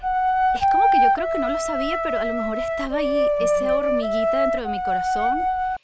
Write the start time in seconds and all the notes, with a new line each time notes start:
0.00 F#5
0.60 G5
1.16 E5
2.89 D5
4.01 E5
4.61 F#5